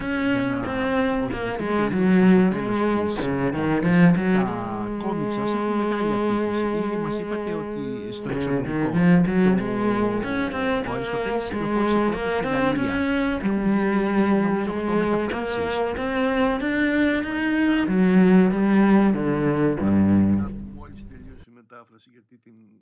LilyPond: \new Staff \with { instrumentName = "cello" } { \time 4/4 \tempo 4 = 94 cis'4 c'4 ais8 gis8 fis4 | gis4 cis8 dis8 f8 fis8 gis4~ | gis1~ | gis4 cis8 dis8 f8 fis8 gis4 |
cis'8 c'8 ais4 gis4 ais8 c'8 | cis'4 g2 gis4 | ais4 c'4 d'4 dis'4 | fis4 g4 d4 g,4 | }